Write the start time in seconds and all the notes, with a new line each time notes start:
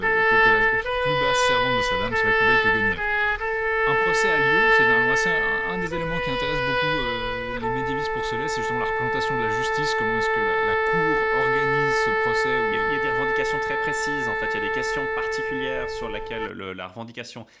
0.01 A4
0.84 B4
2.10 A4
2.96 G#4
3.39 A4
5.90 B4
7.61 A4